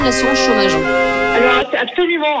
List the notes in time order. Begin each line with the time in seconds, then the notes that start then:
0.00 C4 G4 C5 D#5
0.82 G#4 F5